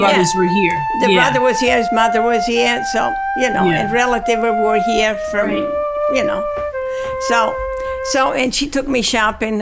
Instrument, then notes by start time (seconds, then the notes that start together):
flute
0.00 A5
1.65 F5
2.54 G5
4.21 F5
5.06 D#5
5.49 D5
6.72 C5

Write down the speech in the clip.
brothers were here. the yeah. brother was here, his mother was here, so you know, Yeah. and relative were here from, Right. you know, so, so, and she took me shopping.